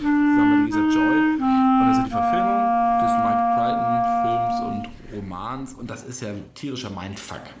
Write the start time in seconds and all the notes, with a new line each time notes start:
0.00 D4
0.68 D#4
1.37 C4
2.10 A#3